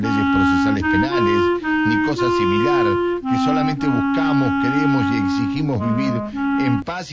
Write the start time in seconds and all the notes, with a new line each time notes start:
0.01 C#4
0.80 D#4
1.08 F4
1.60 D#4
2.15 F4
3.21 C4
3.76 C#4
5.76 G#3
6.32 C#4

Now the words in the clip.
leyes procesales penales ni cosa similar, que solamente buscamos, queremos y exigimos vivir en paz